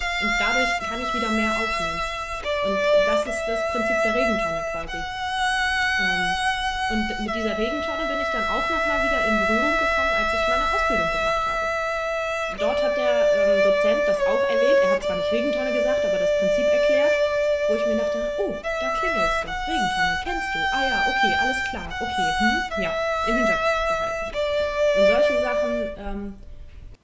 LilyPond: \new Staff \with { instrumentName = "violin" } { \time 4/4 \tempo 4 = 74 f''4 e''2 d''4 | e''2 fis''2~ | fis''4 e''2.~ | e''2.~ e''8 d''8~ |
d''4. cis''4 d''4.~ | d''2. e''4 | fis''4 g''2 fis''4 | e''2 d''2 | }